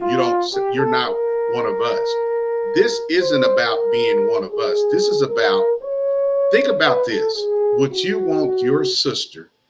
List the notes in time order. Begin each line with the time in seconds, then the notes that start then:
0.00 F4
0.52 G4
0.77 A4
1.05 A#4
3.19 C5
3.65 A#4
4.49 G#4
5.27 A#4
5.80 C#5
6.83 B4
7.10 A4
7.34 G#4
7.90 F#4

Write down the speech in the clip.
You don't, you're not one of us." This isn't about being one of us. This is about. Think about this. Would you want your sister?